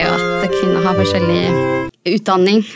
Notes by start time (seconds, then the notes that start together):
0.00 F3 G#4 C5 F5
0.47 G3 G4 D5
0.94 G2 B4
1.18 F4
1.37 C3 G4 C5
1.43 E4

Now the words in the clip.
jo at kvinner har forskjellig utdanning